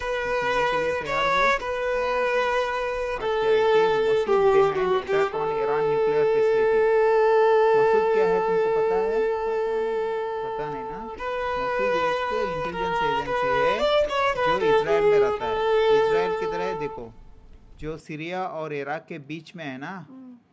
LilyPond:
\new Staff \with { instrumentName = "violin" } { \time 4/4 \tempo 4 = 113 b'2 cis''4 b'4~ | b'2 a'2 | g'4 fis'8 g'8 a'2~ | a'1~ |
a'1~ | a'4 b'2. | ais'4 b'4 d''8 cis''8 b'8 a'8 | gis'4 a'2. | }